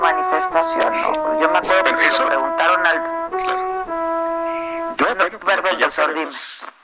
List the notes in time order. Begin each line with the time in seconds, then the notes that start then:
0.00 F#4
0.51 E4
1.07 D#4
1.66 E4
3.31 F#4
3.87 E4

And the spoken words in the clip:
manifestación, ¿no? Porque yo me acuerdo que se lo preguntaron al... Claro. perdón, doctor,